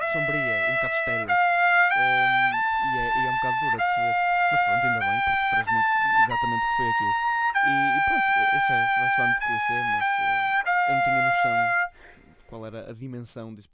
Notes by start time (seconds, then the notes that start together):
0.00 E5
1.28 F5
1.90 G5
2.51 A5
3.78 F5
5.00 G5
5.66 A5
6.29 A#5
7.53 G5
9.40 G#5
10.00 G5
10.65 F5